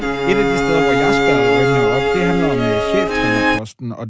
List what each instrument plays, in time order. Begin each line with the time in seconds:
0.00 cello C#3, viola C#4, violin G#4 F5
2.06 cello C#4
2.57 violin D#5
3.07 cello C4, viola D#4, violin G#5